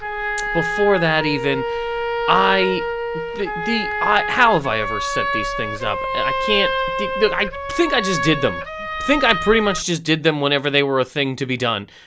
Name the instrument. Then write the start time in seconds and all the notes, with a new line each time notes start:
oboe
0.00 G#4
1.16 A#4
3.44 G#4
4.63 C#5
5.79 C5
7.51 C#5
8.65 D#5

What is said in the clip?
before that, even, I, the, the, I, how have I ever set these things up? I can't, the, I think I just did them. Think I pretty much just did them whenever they were a thing to be done.